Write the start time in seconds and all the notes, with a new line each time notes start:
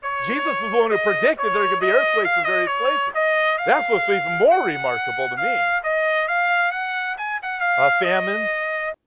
0.02 C#5
0.89 D#5
1.37 C#5
1.80 D#5
2.24 F5
2.44 D#5
2.66 C#5
3.14 D#5
3.57 F5
4.50 F#5
5.37 F5
5.83 D#5
6.28 F5
6.71 F#5
7.17 G#5
7.42 F#5
7.60 F5
8.04 D#5